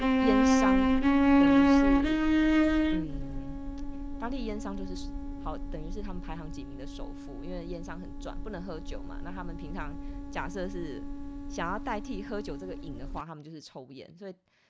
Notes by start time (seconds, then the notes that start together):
0.00 C4
1.02 C#4
2.03 D#4
3.03 C#4